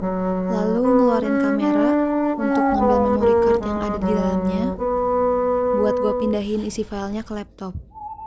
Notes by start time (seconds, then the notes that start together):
0.00 F#3
0.81 B3
1.21 C#4
1.59 D4
2.37 C#4
2.78 B3
3.19 A#3
3.59 G#3
4.00 F#3
4.77 B3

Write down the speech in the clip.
lalu ngeluarin kamera untuk ngambil memory card yang ada di dalamnya, buat gue pindahin isi filenya ke laptop.